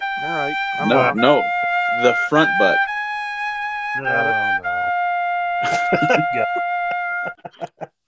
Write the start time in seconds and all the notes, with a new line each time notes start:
0.00 G5
1.17 F5
2.33 G5
2.86 G#5
4.03 G5
4.63 F5